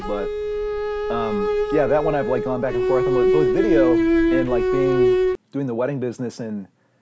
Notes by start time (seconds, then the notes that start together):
0.00 G#4
2.69 F#4
3.57 E4
4.47 F#4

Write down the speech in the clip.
But um, yeah, that one I've like gone back and forth on both video and like being doing the wedding business and